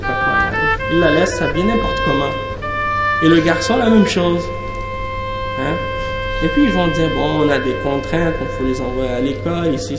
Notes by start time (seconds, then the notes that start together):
0.01 G4
0.51 A4
0.78 C5
1.30 B4
1.53 C5
2.61 D5
3.36 C5
3.85 B4
4.16 C5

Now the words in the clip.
pas quoi. Hein. Il la laisse s'habiller n'importe comment. Et le garçon, la même chose. Hein? Et puis ils vont dire, bon, on a des contraintes, il faut les envoyer à l'école, ici